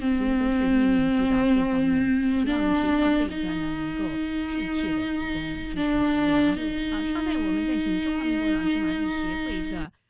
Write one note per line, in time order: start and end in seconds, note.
0.00 2.46 C4
2.46 3.28 D4
3.30 5.76 D#4
5.76 6.56 D4
6.56 9.85 D#4